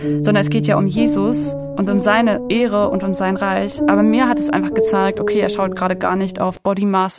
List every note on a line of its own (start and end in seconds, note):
0.00 0.94 D3
0.96 1.41 D4
1.41 1.87 C#4
1.87 2.81 B3
2.82 3.76 C#4
3.77 4.70 D4
4.71 5.15 A3
5.15 5.61 G#3
5.61 6.55 F#3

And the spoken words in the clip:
sondern es geht ja um Jesus und um seine Ehre und um sein Reich. Aber mir hat es einfach gezeigt, okay, er schaut gerade gar nicht auf Body Mass